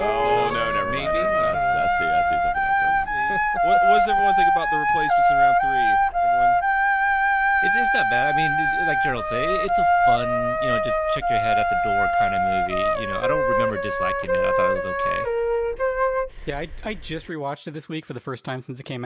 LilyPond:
\new Staff \with { instrumentName = "flute" } { \time 4/4 \tempo 4 = 118 gis'4 cis''4 dis''4 f''4~ | f''4 g''4 gis''4 f''4 | g''4 gis''4 f''4 g''4 | f''4 g''2.~ |
g''2 dis''4 f''4 | dis''2 f''2~ | f''4 dis''8 cis''8 c''4 cis''4 | c''4 cis''4 ais'4 c''4 | }